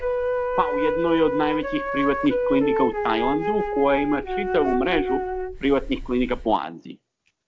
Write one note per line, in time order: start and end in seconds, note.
0.00 1.62 B4
1.62 2.27 C#5
2.29 2.60 B4
2.60 2.93 A4
2.93 4.23 G#4
4.23 5.54 F#4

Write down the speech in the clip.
pa u jednoj od najvećih privatnih klinika u Tajlandu, koja ima čitavu mrežu privatnih klinika po Aziji.